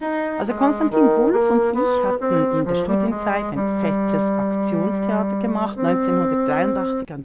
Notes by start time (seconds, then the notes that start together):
0.00 D#4
0.48 G#3
0.90 D#3
1.32 A#3
1.73 B3
2.20 C4
2.65 F3
2.87 G3
3.09 G#3
3.55 G3
5.75 C4